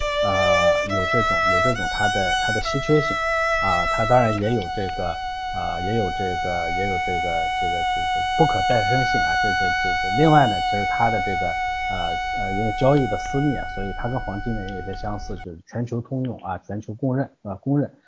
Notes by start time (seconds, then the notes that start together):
0.00 D5
0.89 E5
1.75 F#5
2.64 E5
4.42 F#5